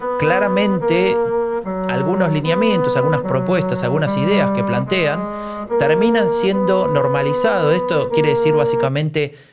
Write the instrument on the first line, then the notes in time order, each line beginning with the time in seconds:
bassoon
0.00 B3
0.80 A#3
1.64 F#3
2.43 B3
3.22 F#3
4.04 G3
4.85 G#3
5.69 A#3
6.50 B3
8.09 A#3